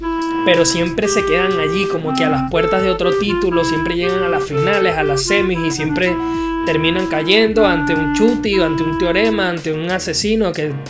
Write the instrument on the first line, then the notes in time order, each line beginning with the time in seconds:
clarinet
0.00 E4
1.01 G4
2.03 C4
2.51 A4
3.00 G4
3.25 F4
3.47 E4
3.99 G4
4.50 A4
4.97 G4
5.24 F4
5.52 E4
5.75 D#4
5.87 D4
6.03 E4
7.51 D4
8.49 E4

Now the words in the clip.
Pero siempre se quedan allí como que a las puertas de otro título, siempre llegan a las finales, a las semis y siempre terminan cayendo ante un chuti, ante un teorema, ante un asesino que